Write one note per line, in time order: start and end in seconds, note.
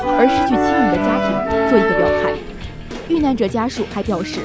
0.00 0.23 B3
0.00 0.25 D4
0.00 0.48 B4
0.00 0.50 G5
0.23 0.47 C#4
0.23 0.48 E4
0.48 0.97 D4
0.48 0.69 F#4
0.48 0.94 A4
0.48 0.95 F#5
0.69 0.81 E4
0.84 1.19 D4
0.94 1.44 G3
0.94 1.41 B4
0.94 1.90 E5
1.22 1.33 C#4
1.33 1.44 B3
1.44 1.92 A3
1.44 1.90 C#4
1.44 2.40 A4
1.90 2.39 D3
1.90 2.37 F#4
1.90 2.37 D5